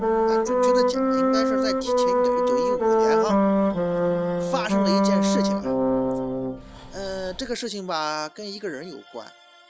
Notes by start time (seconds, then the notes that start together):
0.00 A3
0.45 B3
0.92 C4
1.84 B3
2.78 A3
3.27 G3
3.73 F3
4.68 G3
5.61 C3